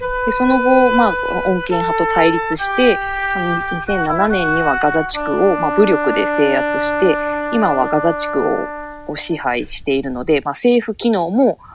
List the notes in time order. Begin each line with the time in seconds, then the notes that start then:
0.00 B4
1.69 A4
2.58 G4
3.86 F#4
4.07 E4
4.28 F#4
5.12 D4